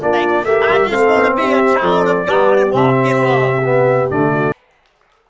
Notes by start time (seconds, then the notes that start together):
0.00 A#3 D4 F4 D5
0.44 A3 G4 A#4 E5
0.69 G3
0.89 A3 C4 A4 F5
1.15 B3
1.37 C4 G4 E5
1.80 F3 A4 D5
2.26 G3 B3 G4
2.70 C3 C4 E5
3.65 B3
4.10 D3 A3 D5
4.33 F#4